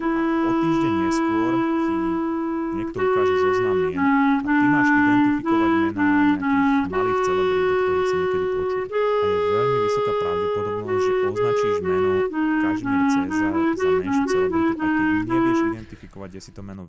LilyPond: \new Staff \with { instrumentName = "clarinet" } { \time 4/4 \tempo 4 = 122 e'1~ | e'2 fis'2 | cis'4 d'2 e'4 | d'4 cis'4 fis'2~ |
fis'2 gis'2~ | gis'2 fis'4 gis'4 | fis'4 dis'4 cis'4 dis'8 e'8 | fis'8 cis'8 fis'8 e'8 dis'4 e'4 | }